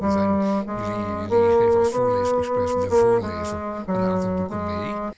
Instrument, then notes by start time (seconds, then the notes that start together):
bassoon
0.00 G3
0.66 G#3
1.29 A#3
1.91 B3
2.89 A#3
3.21 G#3
3.86 F#3
4.49 G#3